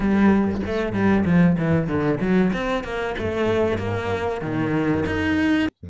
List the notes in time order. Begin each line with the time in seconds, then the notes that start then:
0.00 G3
0.65 A3
0.92 G3
1.25 F3
1.58 E3
1.87 D3
2.20 F#3
2.53 C4
2.84 A#3
3.18 A3
3.78 A#3
4.41 D#3
5.06 D#4